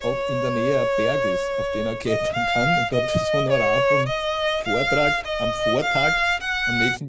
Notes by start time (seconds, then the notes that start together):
0.00 C#5
2.06 D#5
2.33 F5
2.92 D#5
3.49 C#5
4.05 D#5
4.64 F5
5.24 D#5
5.81 F5
6.40 F#5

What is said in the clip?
ob in der Nähe ein Berg ist, auf den er klettern kann und hat das Honorar vom Vortrag am Vortag, am nächsten